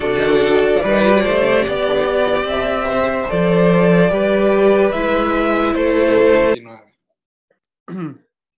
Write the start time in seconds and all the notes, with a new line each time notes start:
0.00 D4 F#4 A4 D5
0.81 G3 G4 B4
1.23 A3 C5
1.64 B3 D5
2.43 C4 E5
2.88 C5
3.28 F3 A4 D5
4.10 G3 G4 B4
4.92 G#3 E4 E5
5.74 A3 A4 C5